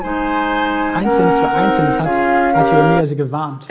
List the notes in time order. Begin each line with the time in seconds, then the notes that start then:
0.00 G#3 D#4 C5 G#5
1.01 A#3 C#4 A#4 F#5
1.52 C4 D#4
2.03 C#4 F4 G#4 F5
2.53 G4 A#4